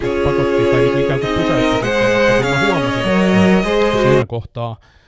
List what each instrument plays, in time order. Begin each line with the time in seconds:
0.00 cello C#4, viola F4, violin G#4 C#5
1.21 cello C4, viola D#4, violin D#5
1.55 violin A#4
1.79 cello G#3, viola G#4, violin C5 F#5
2.42 cello C#4, violin C#5 F5
2.73 violin D#5
3.04 cello F#3, viola A#4
3.63 cello G#3, viola G#4, violin C5
3.94 viola F#4